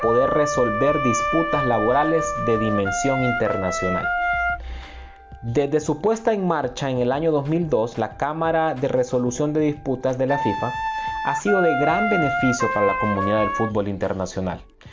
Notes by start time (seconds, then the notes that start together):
0.00 D5
2.84 F5
3.44 E5
4.02 F5
4.58 G5
10.28 A5
11.46 F5
12.59 C5
13.15 C#5